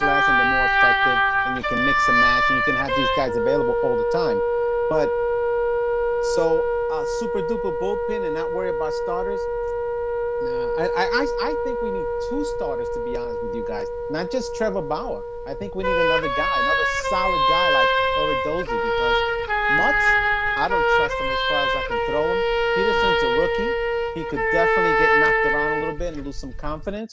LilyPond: \new Staff \with { instrumentName = "oboe" } { \time 4/4 \tempo 4 = 74 g'2 d''4. c''8 | ais'1~ | ais'1~ | ais'1~ |
ais'2.~ ais'8 b'8 | cis''4 c''2 ais'4 | gis'4. ais'8 c''4 ais'4~ | ais'2 a'2 | }